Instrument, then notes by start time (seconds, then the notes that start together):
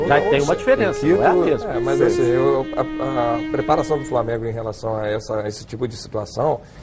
viola
0.00 A#4
0.44 G#4
1.72 F4
2.59 D#4